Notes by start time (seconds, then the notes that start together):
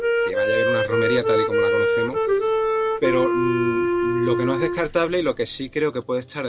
0.00 A#4
0.32 C5
0.89 A#4
1.21 A4
1.49 A#4
2.12 A4
2.27 G4
2.39 A4
3.01 F4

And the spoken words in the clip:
que vaya a haber una romería tal y como la conocemos, pero mm, lo que no es descartable y lo que sí creo que puede estar